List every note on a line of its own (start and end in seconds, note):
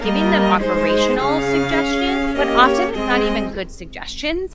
0.00 0.59 G3
0.00 0.58 A#3
0.00 0.58 A#4
0.00 0.60 D#5
0.59 1.17 G#3
0.59 1.18 D#4
0.59 2.35 G#4
0.59 1.18 C5
1.18 1.76 C#3
1.18 2.35 C#4
1.18 2.34 F5
1.76 2.92 C#4
2.34 2.93 A#3
2.34 2.93 G4
2.34 2.63 D#5
2.63 2.92 C#5
2.93 3.53 G#3
2.93 3.52 C4
2.93 3.51 G#4
2.93 3.52 D#5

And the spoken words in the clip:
giving them operational suggestions, but often it's not even good suggestions